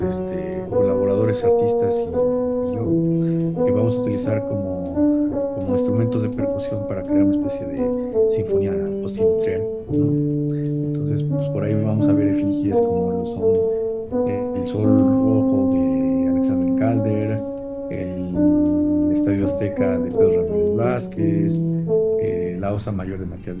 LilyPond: \new Staff \with { instrumentName = "tuba" } { \time 4/4 \tempo 4 = 85 fis4 b4 ais4 b4 | e4 b4 cis'4 d'8 cis'8 | b4 cis'4 d'8 cis'8 b8 a8 | g4 a4 d2 |
cis'4 d'4 ais4 a4 | b4 c'2. | cis'2 d'4. cis'8 | b8 a8 gis8 fis8 e4 a4 | }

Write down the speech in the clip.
este, colaboradores artistas y, y yo, que vamos a utilizar como, como instrumentos de percusión para crear una especie de sinfonía postindustrial, ¿no? Entonces, pues por ahí vamos a ver efigies como lo son el Sol Rojo de Alexander Calder, el Estadio Azteca de Pedro Ramírez Vázquez, eh, la Osa Mayor de Matías